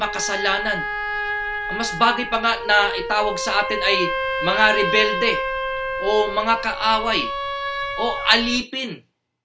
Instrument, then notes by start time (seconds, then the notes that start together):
oboe
0.00 G#4
2.54 A#4
3.17 C5
6.66 C#5